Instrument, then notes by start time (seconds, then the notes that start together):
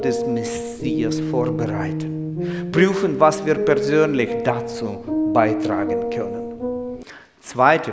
tuba
0.00 A#3
0.81 D#3
2.35 F3
2.72 G3
3.53 G#3
4.27 A#3
5.07 D#4
5.85 A#3
6.60 B3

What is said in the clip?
des Messias vorbereiten. Prüfen, was wir persönlich dazu beitragen können. Zweiter